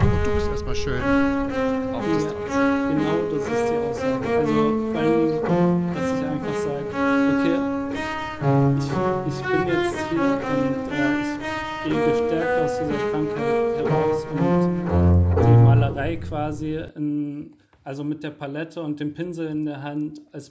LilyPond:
\new Staff \with { instrumentName = "double bass" } { \time 4/4 \tempo 4 = 121 gis2 cis'4 c'4 | gis4 cis'4 gis4 ais4 | c'8 ais8 a4 ais4 f4 | c'4 gis4 cis'2 |
dis'4 cis4 fis4 fis'8 f'8 | dis'8 cis'8 c'4 d'4 dis'4 | ais4 b4 gis4 ais4 | dis4 f4 f,4 ais,4 | }